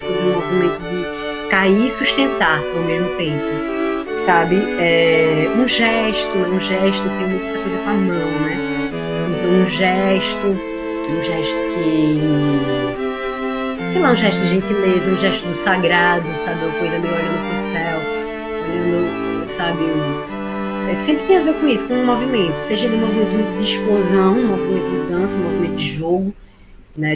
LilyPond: <<
  \new Staff \with { instrumentName = "violin" } { \time 4/4 \tempo 4 = 74 d''8 e''8 fis''4 e''4 d''4 | e''4 fis''4 e''4 d''4 | e''2 fis''4 d''4 | e''4 c''2 d''4 |
e''4 f''4 e''4 d''4 | g''4 e''8 f''16 g''16 f''8 e''4. | d''4 e''2 d''4~ | d''4 b'4 a'4 g'4 | }
  \new Staff \with { instrumentName = "violin" } { \time 4/4 a'4 d''4 cis''4 b'4 | a'8 g'8 fis'8 gis'8 a'8 g'8 fis'4 | b'4 a'2 gis'8 a'8 | b'4 a'2 g'4~ |
g'4 a'4 g'4 f'8 g'8 | a'4 ais'4 a'4. g'8 | fis'4 b'4 a'8 g'8 fis'4 | a'4. g'4 fis'8 d'4 | }
  \new Staff \with { instrumentName = "viola" } { \time 4/4 fis'8 g'8 a'4. g'8 fis'4 | e'4 a8 b8 cis'4 d'4~ | d'4 cis'4 d'8 cis'8 b4~ | b4 e'2 d'4 |
c'2 ais8 c'8 d'4~ | d'2. cis'4 | d'2 cis'4 d'4~ | d'2 c'4 b4 | }
  \new Staff \with { instrumentName = "cello" } { \time 4/4 d4 d'4 a4 b4 | cis'4 d'4 a4 b8 a8 | g4 a4 d4 e8 fis8 | gis4 a2 b4 |
c'4 f4 g8 a8 ais4 | a4 g4 a4 a,4 | d4 g4 a4 d4 | fis4 g4 d4 g,4 | }
>>